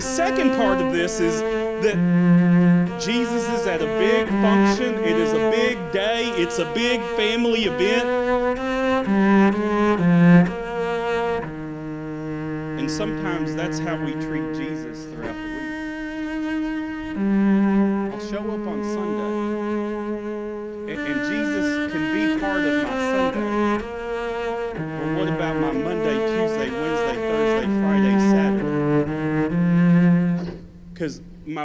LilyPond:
\new Staff \with { instrumentName = "cello" } { \time 4/4 \tempo 4 = 63 c'4 a4 f4 ais4 | a8 g8 a4 ais2 | b4 c'8 g8 gis8 f8 ais4 | dis1 |
dis'2 g4 gis4~ | gis2 d'4 dis'8 d'8 | c'8 gis8 ais4 dis4 a4 | ais8 a8 g4 d8 dis8 f4 | }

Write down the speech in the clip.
second part of this is that Jesus is at a big function, it is a big day, it's a big family event. And sometimes that's how we treat Jesus throughout the week. I'll show up on Sunday, and Jesus can be part of my Sunday. But what about my Monday, Tuesday, Wednesday, Thursday, Friday, Saturday? Because my